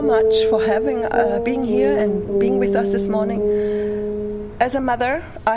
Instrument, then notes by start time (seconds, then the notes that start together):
tuba
0.00 A3
1.12 A#3
1.66 G#3
2.27 G3
3.34 G#3